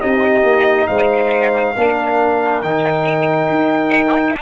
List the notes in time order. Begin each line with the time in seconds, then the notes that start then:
0.00 C4 D#4 G4 D#5
0.42 A#3
0.87 G#3 C5 F5
1.75 A#3 D4 A#4
2.61 D#3 D#4 G5
3.49 D#4